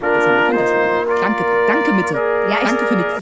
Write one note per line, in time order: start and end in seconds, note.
0.00 3.19 A#3
0.00 0.54 D4
0.00 1.06 F4
0.00 0.51 A#4
0.51 1.07 D#4
0.51 1.05 C5
1.06 2.14 F4
1.06 2.12 A#4
1.06 2.14 D5
2.12 3.19 G#4
2.12 3.19 A#4
2.12 3.19 D5